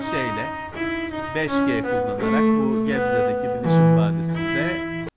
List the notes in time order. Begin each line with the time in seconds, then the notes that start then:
0.00 D#4
0.75 E4
1.11 D#4
1.47 C#4
1.83 B3
2.21 A3
2.92 B3
3.64 E3
4.34 E4